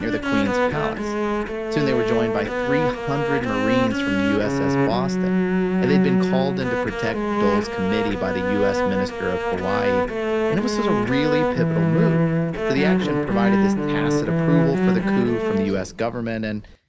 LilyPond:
\new Staff \with { instrumentName = "cello" } { \time 4/4 \tempo 4 = 122 d'8 cis'8 b8 a8 gis4 a4~ | a4 b4 ais4 c'4 | cis'4 cis4 fis2~ | fis4. b8 ais8 gis4 ais8~ |
ais8 b2 ais4 b8~ | b8 a4 gis4 b4 e8~ | e4. a8 fis8 d8 g4 | d4 e4 fis8 g8 a4 | }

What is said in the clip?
near the Queen's Palace. Soon they were joined by 300 Marines from the USS Boston, and they'd been called in to protect Dole's committee by the U.S. Minister of Hawaii. And it was just a really pivotal move. So the action provided this tacit approval for the coup from the US government, and